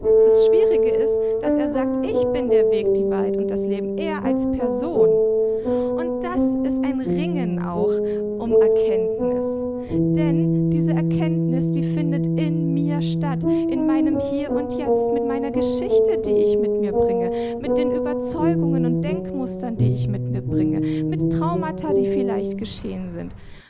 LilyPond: \new Staff \with { instrumentName = "tuba" } { \time 4/4 \tempo 4 = 85 a2 d'8 c'8 b8 a8 | g2 c'8 b8 a4 | b4 c'4 f4 gis4 | a4 b4 e2~ |
e2. e'8 dis'8 | cis'8 b8 ais4 b8 a8 gis4 | ais4 b4 e4 fis4 | b,4 dis4 e8 fis8 g4 | }